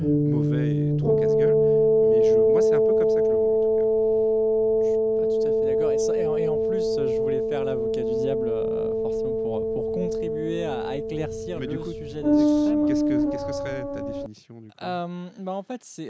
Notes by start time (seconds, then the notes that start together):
0.00 D3
1.04 A3
12.22 D4
13.24 C#4